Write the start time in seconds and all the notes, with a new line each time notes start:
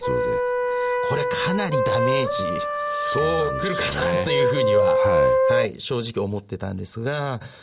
0.01 B4
1.70 C5
2.24 D5
3.97 C5
4.26 B4
4.53 C5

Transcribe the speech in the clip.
増税。これかなりダメージ、そう来るかなというふうには、はい、はい、正直思ってたんですが、